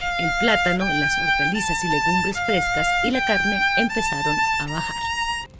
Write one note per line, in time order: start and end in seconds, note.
0.00 0.78 F5
0.79 1.54 G5
1.54 2.32 A5
2.34 3.12 F5
3.12 3.89 G5
3.89 4.66 A5
4.67 5.45 A#5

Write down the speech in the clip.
El plátano, las hortalizas y legumbres frescas y la carne empezaron a bajar.